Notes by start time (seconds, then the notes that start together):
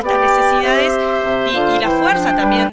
0.00 B3 G4 D5 G5
0.63 C4 C5 E5
1.23 C3
1.52 D3 F4 F5
1.81 E3 E4 G5
2.10 F3 D4
2.39 G3 B4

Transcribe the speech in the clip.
estas necesidades y, la fuerza también